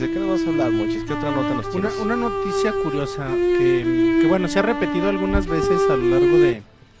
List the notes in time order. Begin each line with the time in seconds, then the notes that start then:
0.00 E4
1.07 D4
1.62 G4
3.27 F4
3.83 E4
4.37 D4
5.46 G4
6.00 F4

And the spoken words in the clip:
¿De qué nos vas a hablar, Monchis? ¿Qué otra nota nos tienes? Una, una noticia curiosa que, que, bueno, se ha repetido algunas veces a lo largo de,